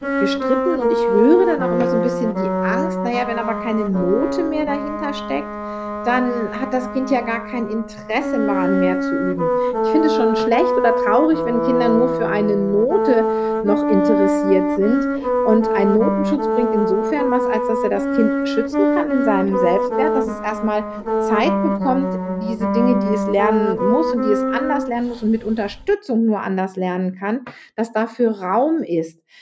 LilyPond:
\new Staff \with { instrumentName = "bassoon" } { \time 4/4 \tempo 4 = 77 cis'8 c'8 ais4 f4 fis4 | gis4 cis4 gis2~ | gis2~ gis8 cis'4. | b8 a4 b4 e4.~ |
e8 a4 d'4. cis'8 b8 | a8 g8 a4 b4 cis'4 | d'8 cis'8 b8 a8 gis4 a8 g8 | fis4 g4 a8 b8 c'4 | }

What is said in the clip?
gestritten und ich höre dann auch immer so ein bisschen die Angst, naja, wenn aber keine Note mehr dahinter steckt, dann hat das Kind ja gar kein Interesse daran mehr zu üben. Ich finde es schon schlecht oder traurig, wenn Kinder nur für eine Note noch interessiert sind. Und ein Notenschutz bringt insofern was, als dass er das Kind schützen kann in seinem Selbstwert, dass es erstmal Zeit bekommt, diese Dinge, die es lernen muss und die es anders lernen muss und mit Unterstützung nur anders lernen kann, dass dafür Raum ist.